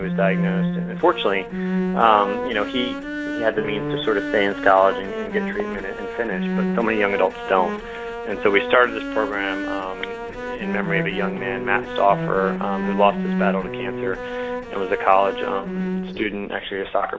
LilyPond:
\new Staff \with { instrumentName = "cello" } { \time 4/4 \tempo 4 = 119 f2 ais4 fis4 | b4 cis'4 d'4 d4 | d'4 cis'8 b8 a8 g8 gis8 ais8~ | ais8 fis4 b4 ais8 gis8 ais8~ |
ais8 b4 cis'4 d'4 ais8~ | ais8 b8 g8 e8 fis8 b,4 b8 | e8 fis8 g4 fis4 b,4 | b4 ais4 b4 fis4 | }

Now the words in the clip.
was diagnosed, and unfortunately, um, you know, he he had the means to sort of stay in college and, and get treatment and, and finish, but so many young adults don't. And so we started this program um, in memory of a young man, Matt Stauffer, um, who lost his battle to cancer and was a college um, student, actually a soccer